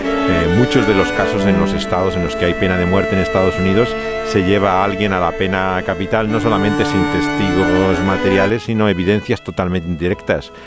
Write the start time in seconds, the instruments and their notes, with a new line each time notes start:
0.00 cello A#3, viola C#4, violin A4 E5
0.23 cello A3
0.44 cello D4, viola D4, violin F#5
0.69 cello C#4
0.90 cello B3, violin B4
1.13 cello A3
1.36 cello G3, violin E5
1.79 cello A3, viola C#4, violin A4
6.27 cello D3, viola D4, violin F#5
7.61 cello D4
7.85 cello C#4
8.05 cello B3, violin B4
8.29 violin G5